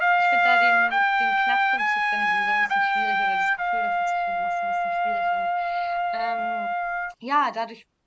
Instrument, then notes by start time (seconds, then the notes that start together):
trumpet
0.00 F5
0.90 G5
1.78 G#5
2.69 G5
3.57 F5